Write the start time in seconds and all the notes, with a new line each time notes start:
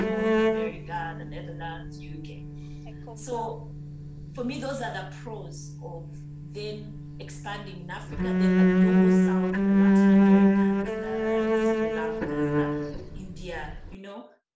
0.00 A3
0.68 D3
8.18 F#3
9.53 G3
10.85 A3
12.24 D3